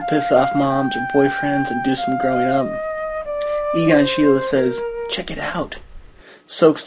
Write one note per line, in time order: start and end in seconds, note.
0.00 0.65 F5
0.68 1.96 G5
1.96 2.59 F5
2.59 3.23 D#5
3.25 3.89 D5
3.89 4.53 C5
4.54 5.18 A#4